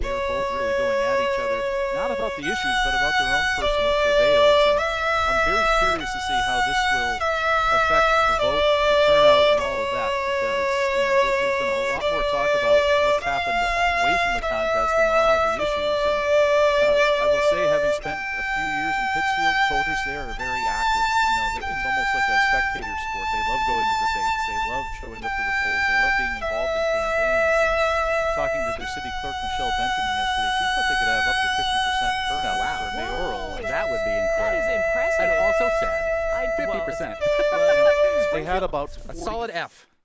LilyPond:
\new Staff \with { instrumentName = "violin" } { \time 4/4 \tempo 4 = 50 cis''2 fis''4 d''4 | e''4 fis''4 e''4 d''4 | cis''2 d''4 f''4 | e''4 d''2 g''4~ |
g''4 a''4 g''4 a''4~ | a''4 g''4 e''2 | fis''1 | e''2. d''4 | }